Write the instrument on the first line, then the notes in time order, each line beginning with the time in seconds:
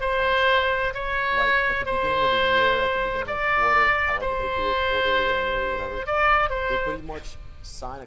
oboe
0.00 C5
0.93 C#5
1.85 C5
3.27 D5
4.20 C5
6.06 D5
6.49 C5